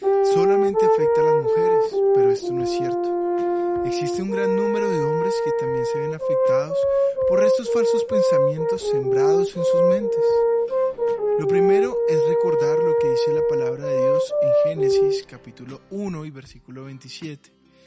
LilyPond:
\new Staff \with { instrumentName = "horn" } { \time 4/4 \tempo 4 = 126 g'4. a'8 ais'4 a'4 | g'4 f'2.~ | f'4 ais'2.~ | ais'4 c''4 cis''4 c''4 |
ais'4 c''4 ais'8 gis'8 g'4 | c''4 ais'4. c''8 ais'8 gis'8 | g'4 ais'2.~ | ais'4 c''4 d''4 g'4 | }